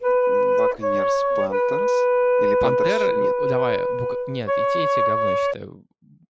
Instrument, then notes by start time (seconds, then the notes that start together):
saxophone
0.00 B4
0.79 C#5
1.48 B4
4.44 C#5